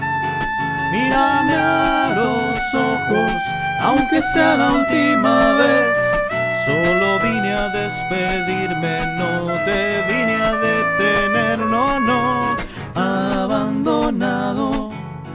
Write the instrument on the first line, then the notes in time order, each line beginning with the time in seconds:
trumpet
0.00 A5
1.57 G5
2.09 F#5
3.13 G5
4.20 F#5
4.73 E5
5.24 D5
6.29 E5
7.32 F#5
9.47 E5
10.51 D5
11.58 C#5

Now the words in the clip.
Mírame a los ojos, aunque sea la última vez. Solo vine a despedirme, no te vine a detener, no, no. Abandonado,